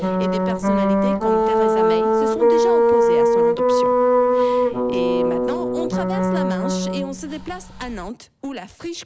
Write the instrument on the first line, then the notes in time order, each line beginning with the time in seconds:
bassoon
0.00 F#3
0.61 G3
1.19 A3
2.38 A#3
3.55 B3
4.72 B2
5.90 F#3